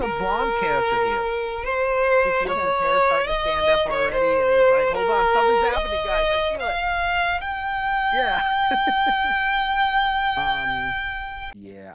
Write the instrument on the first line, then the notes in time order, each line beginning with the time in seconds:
violin
0.01 A#4
1.64 C5
2.47 C#5
3.27 D#5
3.90 C#5
4.12 C5
4.94 A#4
5.73 D#5
6.59 F5
7.40 G5